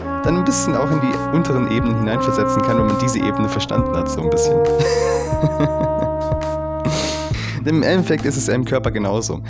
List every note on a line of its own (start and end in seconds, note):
0.00 2.11 C#4
2.12 3.17 C4
3.17 3.67 C#4
3.67 4.19 C4
4.19 5.24 A#3
5.24 7.35 D#4